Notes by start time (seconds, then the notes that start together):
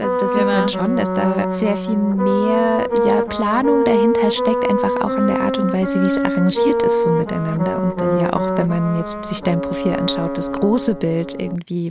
0.01 B3
0.72 F#3
2.17 B3
2.89 A#3
3.26 G#3
3.62 A#3
4.34 B3
5.04 C4
5.80 C#4
6.55 A#3
7.24 G#3
7.57 F#3
7.96 F3
8.34 F#3
8.67 G#3
9.40 C#3